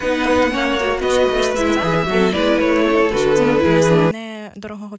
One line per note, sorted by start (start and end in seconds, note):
0.00 0.53 B3
0.00 0.51 D#4
0.00 0.50 B4
0.00 1.00 F#5
0.51 1.03 A#3
0.51 0.77 C#4
0.51 0.99 C#5
0.79 1.57 F#4
0.99 1.29 B3
0.99 2.02 B4
0.99 1.52 D#5
1.30 1.55 A3
1.55 1.81 G#3
1.55 1.82 E4
1.55 2.32 E5
1.82 2.07 E3
1.82 2.06 G#4
2.06 2.33 F#3
2.06 2.32 F#4
2.06 2.33 A4
2.32 2.59 G#3
2.32 3.10 E4
2.32 2.84 B4
2.32 2.58 D5
2.59 3.11 A3
2.59 3.11 C#5
2.86 3.63 A4
3.11 3.64 D3
3.11 3.35 F#4
3.11 4.11 B4
3.35 3.59 B3
3.59 3.85 E4
3.59 4.11 G#4
3.65 4.11 E3
3.89 4.11 D4